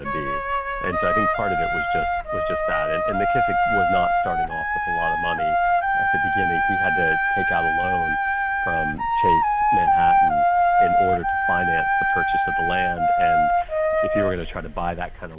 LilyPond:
\new Staff \with { instrumentName = "flute" } { \time 4/4 \tempo 4 = 134 cis''2 dis''4 f''4~ | f''4 dis''2 f''4~ | f''4. fis''8 gis''2 | f''4 g''2.~ |
g''1 | ais''4 gis''4 g''4 f''4~ | f''4 g''2.~ | g''4 f''4. dis''4. | }